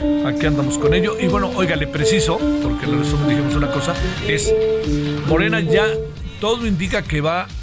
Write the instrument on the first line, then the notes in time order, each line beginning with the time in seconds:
tuba
0.00 D4
0.80 A3
1.19 B3
1.59 C#4
1.98 A3
2.38 D4
2.84 D3
3.22 D4
3.63 C#4
4.01 F#3
4.23 G#3
4.44 A3
4.83 D3
5.27 E3
5.66 A3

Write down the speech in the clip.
Aquí andamos con ello. Y bueno, óigale preciso, porque en el resumen dijimos una cosa, es Morena ya todo indica que va